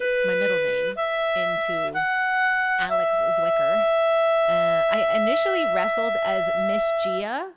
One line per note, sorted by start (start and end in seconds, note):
0.00 0.96 B4
0.96 1.92 E5
1.93 2.88 F#5
2.88 7.24 E5